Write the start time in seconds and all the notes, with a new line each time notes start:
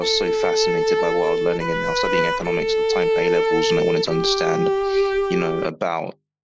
0.00 A4
1.59 B4
2.44 A4
4.07 G4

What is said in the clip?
was so fascinated by what I was learning. And I was studying economics at the time for A levels, and I wanted to understand, you know, about